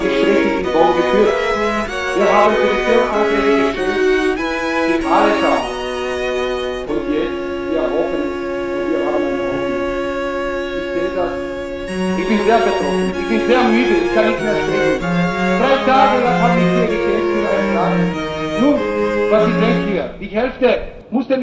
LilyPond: <<
  \new Staff \with { instrumentName = "violin" } { \time 4/4 \tempo 4 = 96 cis''4 dis''4 e''4 fis''8 e''8 | dis''4 e''4 fis''4 gis''4 | ais''2 gis''2~ | gis''1~ |
gis''2. ais''4~ | ais''4 gis''2 fis''4 | f''4 dis''4 f''8 dis''8 cis''4~ | cis''4 dis''4 c''4 cis''4 | }
  \new Staff \with { instrumentName = "violin" } { \time 4/4 gis'8 ais'8 b'2 cis''4 | b'4 gis'4 fis'4 b'4 | cis''4 dis''2 cis''4~ | cis''1~ |
cis''1~ | cis''2~ cis''8 c''8 ais'8 c''8 | cis''4. c''4. ais'4~ | ais'2 gis'2 | }
  \new Staff \with { instrumentName = "viola" } { \time 4/4 e'4 fis'4 gis'4 fis'4~ | fis'4 cis'4 fis'4 e'4~ | e'4 fis'2 f'4~ | f'1~ |
f'2. fis'4~ | fis'4 f'2 fis'4 | gis'2~ gis'8 fis'8 f'4 | dis'2. cis'4 | }
  \new Staff \with { instrumentName = "cello" } { \time 4/4 cis'4 b4 ais8 gis8 ais4 | b4 cis'4 dis'4 e'4 | cis'4 b2 cis'4~ | cis'1~ |
cis'2. fis8 gis8 | ais8 fis8 cis'4 ais4 dis4 | f8 fis8 gis4 f4 ais8 gis8 | g8 f8 dis4 gis4 f4 | }
>>